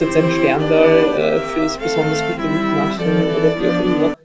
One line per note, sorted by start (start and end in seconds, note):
0.00 0.58 C4
0.00 0.58 E4
0.00 1.78 G4
0.00 0.58 C5
0.58 1.19 B3
0.58 1.17 D4
0.58 1.19 D5
1.17 1.78 A#3
1.17 3.55 C4
1.17 1.79 E5
1.79 2.38 A3
1.79 2.37 A4
1.79 2.38 F5
2.37 2.97 G3
2.37 2.97 E4
2.37 2.98 E5
2.97 3.25 F3
2.97 3.57 A4
2.97 4.14 D5
3.25 3.55 E3
3.56 3.85 F3
3.56 4.14 B3
3.56 4.14 D4
3.85 4.14 D3